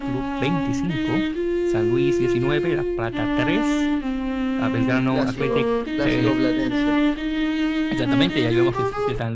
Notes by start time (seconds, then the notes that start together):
0.00 C#4
0.89 D#4
1.34 F4
3.12 D4
4.01 C4
5.39 A#3
5.86 D#4
6.70 D4
7.16 D#4
8.05 C#4
8.29 D#4
8.49 F4
8.73 G4
8.92 G#4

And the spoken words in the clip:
Club 25, San Luis 19, La Plata 3, a Belgrano Athletic. Clásico platense. Exactamente, y ahí vemos que, San